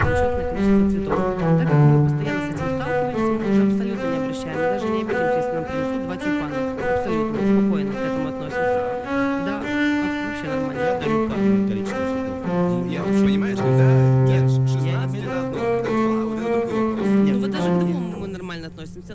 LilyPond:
\new Staff \with { instrumentName = "double bass" } { \time 4/4 \tempo 4 = 106 b4 g4 fis8 e8 d4 | d'8 c'8 b8 a8 g4 c'4 | b8 a8 b4 c'4 d'8 c'8 | b8 a8 g4 c'4 b4 |
cis'4 d'4. c'8 b8 a8 | g4 c'4 f4 g4 | c2. c'8 ais8 | a4 ais8 a8 g4 f4 | }